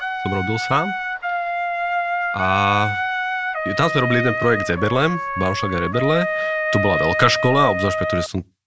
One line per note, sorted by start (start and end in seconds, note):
0.00 1.18 F#5
1.22 2.37 F5
2.37 3.55 F#5
3.55 4.72 D#5
4.75 5.93 C#5
5.93 8.26 D#5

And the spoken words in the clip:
som robil sám. A tam sme robili jeden projekt z Eberlem, Baumschlag a Reberle. To bola veľká škola, obzvlášť pretože som